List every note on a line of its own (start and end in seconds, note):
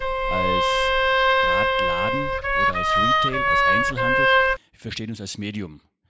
0.00 2.41 C5
2.42 2.72 C#5
2.73 3.32 D#5
3.32 3.92 C#5
3.96 4.56 C5